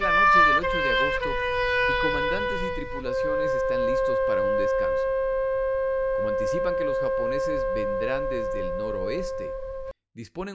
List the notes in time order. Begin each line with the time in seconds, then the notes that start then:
0.00 D5
0.62 C5
1.20 B4
3.03 C5